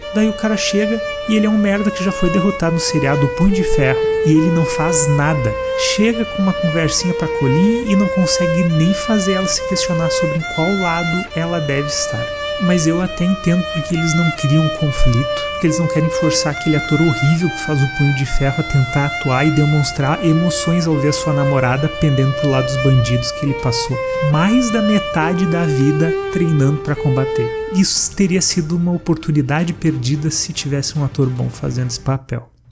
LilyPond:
\new Staff \with { instrumentName = "violin" } { \time 4/4 \tempo 4 = 69 d''2 cis''4 b'4 | a'4 b'4 c''4 d''4 | ais'4 c''4 d''4 c''4 | f''4 d''2 dis''4 |
f''8 dis''8 d''4 c''4 f''4 | g''4 f''2 d''4 | c''4 d''2 ais'8 c''8 | d''4 g'2 a'4 | }